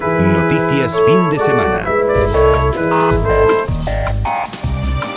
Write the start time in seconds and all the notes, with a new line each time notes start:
0.00 E3 E4 G#4 B4
0.91 A3 A4 C#5
1.36 G#3 F#4 D5
1.61 F#3
1.83 G#3 E4 B4 E5
2.07 D5
2.29 A3 A4 C#5
2.75 E3 G#4 B4
3.22 A3 A4 C5